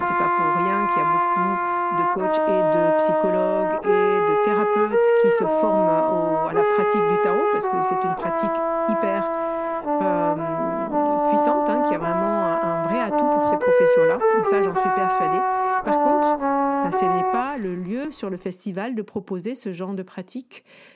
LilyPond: \new Staff \with { instrumentName = "trombone" } { \time 4/4 \tempo 4 = 110 f'1 | dis'2. gis'4~ | gis'4 ais'4 dis'2 | gis'2 fis'4 e'4~ |
e'2 d'4 e'4 | d'2 e'2 | d'4 b'4 a'8 g'8 fis'4~ | fis'4 d'4 cis'4 fis'4 | }